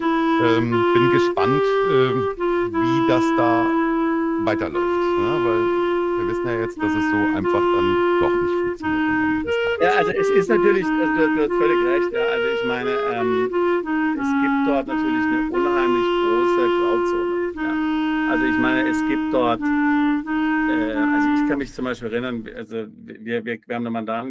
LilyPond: \new Staff \with { instrumentName = "clarinet" } { \time 4/4 \tempo 4 = 89 e'4 f'4 g'4. f'8 | e'2. f'4~ | f'2 dis'4 f'4~ | f'4 dis'4 ais'8 gis'8 g'8 f'8 |
dis'4 f'4 ais'4 gis'8 fis'8 | f'8 dis'8 cis'4 dis'4 f'4~ | f'2 dis'2~ | dis'4 d'4 dis'4 d'4 | }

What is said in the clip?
Ähm, bin gespannt, äh, wie das da weiterläuft. Ja, weil wir wissen ja jetzt, dass es so einfach dann doch nicht funktioniert am Ende des Tages. Ja, also es ist natürlich, also du, du hast völlig recht, ja. Also ich meine, ähm, es gibt dort natürlich eine unheimlich große Grauzone. Ja. Also ich meine, es gibt dort, äh, also ich kann mich zum Beispiel erinnern, also wir, wir, wir haben einen Mandanten,